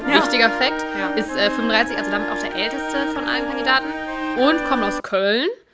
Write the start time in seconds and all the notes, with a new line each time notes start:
0.00 D4 F4 A#4 F5
0.62 D#4 G5
0.96 D4
1.27 C4 C5 G#5
1.87 D4 F4 A#4
2.49 D#4 G5
3.14 A#3 D4 G#5
3.75 D#4 G5
4.06 C5
4.40 B3 D4 D5